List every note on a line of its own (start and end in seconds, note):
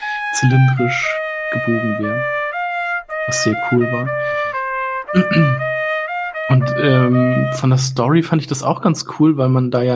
0.00 0.50 G#5
0.50 0.75 G5
0.76 1.02 F5
1.02 2.02 D#5
2.02 2.52 D5
2.52 3.03 F5
3.09 3.52 D#5
3.52 3.77 F5
3.80 4.05 D#5
4.05 4.53 D5
4.53 5.04 C5
5.07 5.58 D5
5.58 6.07 D#5
6.07 6.33 F5
6.33 6.58 D#5
6.60 7.11 D5
7.11 7.62 D#5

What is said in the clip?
zylindrisch gebogen wäre. Was sehr cool war. Und ähm, von der Story fand ich das auch ganz cool, weil man da ja